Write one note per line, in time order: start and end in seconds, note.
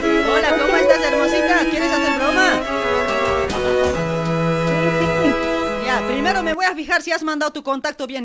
0.00 0.43 C#4
0.00 0.23 E4
0.00 0.24 G#4
0.00 0.44 E5
0.23 0.44 A4
0.23 0.43 C#5
0.43 0.86 D#4
0.43 0.66 G#4
0.43 1.73 B4
0.43 0.88 F#5
0.66 0.88 F#4
0.86 1.29 E4
0.86 2.16 E4
0.86 1.77 G#5
1.33 1.76 D#4
1.78 2.22 C#4
1.78 2.19 C#5
1.78 2.19 A5
2.16 2.66 C4
2.16 2.60 D#4
2.16 2.63 D#5
2.16 2.41 G#5
2.41 2.60 F#5
2.60 2.83 C#4
2.60 3.06 G#4
2.60 3.49 C#5
2.60 3.47 E5
2.83 3.04 B3
3.05 3.48 A#3
3.05 3.50 G4
3.48 3.93 B3
3.48 3.93 F#4
3.48 6.54 B4
3.48 3.92 D#5
3.93 5.24 E3
3.93 6.54 G#4
3.93 6.54 E5
5.24 5.66 E4
5.66 6.53 G#3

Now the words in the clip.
Hola, ¿cómo estás, hermosita? ¿Quieres hacer broma? Sí, sí. Ya, primero me voy a fijar si has mandado tu contacto bien.